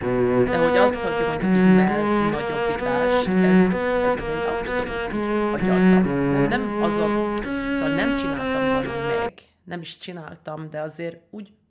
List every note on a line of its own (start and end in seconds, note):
0.01 0.47 B2
0.47 0.93 B3
0.93 1.40 A#3
1.42 1.87 F#3
1.87 2.33 G#3
2.33 2.79 A#3
2.79 3.25 B3
3.26 3.71 F#3
3.71 4.18 B3
4.18 4.65 A#3
4.66 4.86 B3
4.86 5.10 A#3
5.11 5.58 G#3
5.61 6.05 F#3
6.05 6.50 C#3
6.50 7.43 G#3
7.44 8.37 C#4
8.37 8.83 C4
8.85 9.29 A#3